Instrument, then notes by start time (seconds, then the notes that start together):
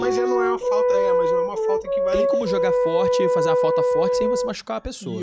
horn
0.00 F#4
0.61 B4
1.53 A4
1.84 C#5
2.44 B4